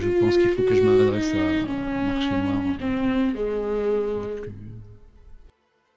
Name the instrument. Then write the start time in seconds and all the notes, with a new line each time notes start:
viola
0.00 F4
0.56 F#4
1.12 D#4
1.66 C#4
2.80 C4
3.35 G#3